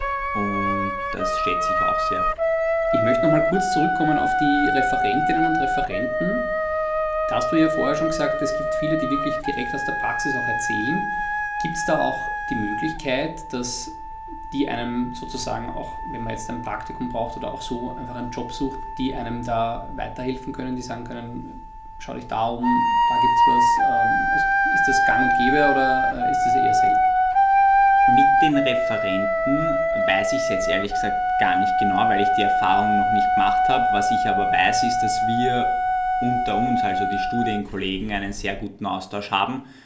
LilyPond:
\new Staff \with { instrumentName = "flute" } { \time 4/4 \tempo 4 = 51 cis''4 dis''4 e''4 fis''4~ | fis''4 dis''2. | gis''2. a''4~ | a''1~ |
a''2.~ a''16 ais''8.~ | ais''16 g''2 fis''4 g''8.~ | g''16 e''2 fis''4.~ fis''16~ | fis''1 | }